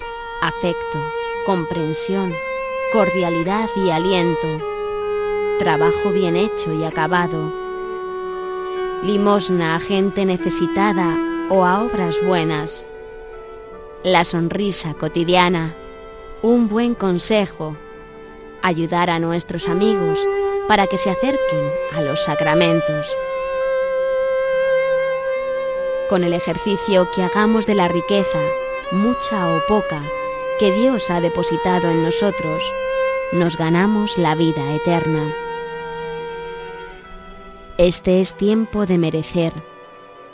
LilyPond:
\new Staff \with { instrumentName = "violin" } { \time 4/4 \tempo 4 = 52 ais'2 c''4 ais'4 | gis'2 fis'2~ | fis'4 e'4 gis'4 a'4~ | a'1~ |
a'4 g'4 c''4 d''4 | c''2. ais'4 | c''4 cis''4 c''4 ais'4 | c''4 ais'2. | }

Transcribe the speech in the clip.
afecto, comprensión, cordialidad y aliento, trabajo bien hecho y acabado, limosna a gente necesitada o a obras buenas. La sonrisa cotidiana, un buen consejo, ayudar a nuestros amigos para que se acerquen a los sacramentos. Con el ejercicio que hagamos de la riqueza, mucha o poca, que Dios ha depositado en nosotros, nos ganamos la vida eterna. Este es tiempo de merecer